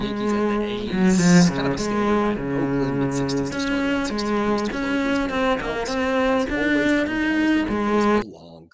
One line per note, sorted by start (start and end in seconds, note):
0.00 0.87 G#3
0.92 1.18 F#3
1.18 1.47 F3
1.48 1.77 C#3
1.77 2.36 G#3
2.36 3.51 C#3
3.51 4.09 C#4
4.09 4.68 G#3
4.72 5.29 C#4
5.29 5.59 C4
5.60 5.87 A#3
5.87 6.45 C4
6.49 7.06 D4
7.06 7.65 D#4
7.68 8.22 G#3